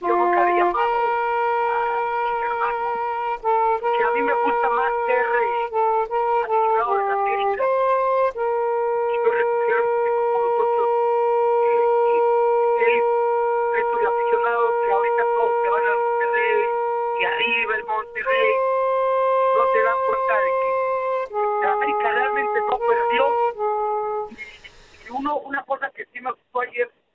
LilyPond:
\new Staff \with { instrumentName = "saxophone" } { \time 4/4 \tempo 4 = 79 f'4 ais'2.~ | ais'8 a'8 ais'2~ ais'8 a'8 | ais'8 a'8 g'4 c''4 ais'4~ | ais'1~ |
ais'1~ | ais'1 | c''1 | gis'2 ais'4 gis'4 | }